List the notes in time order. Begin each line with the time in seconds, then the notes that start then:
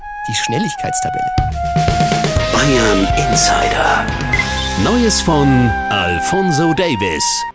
0.00 G#5
0.75 F#5
1.53 F5
2.26 D#5
3.01 F5
3.79 G#5
5.27 G5
6.75 A#5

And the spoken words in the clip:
die Schnelligkeitstabelle. Bayern Insider. Neues von Alfonso Davis.